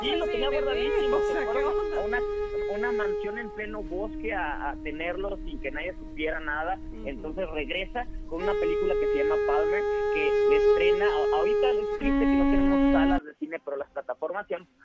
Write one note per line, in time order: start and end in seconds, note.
0.01 3.60 G#4
3.60 8.39 D#4
8.39 11.99 G#4
12.01 13.18 C#4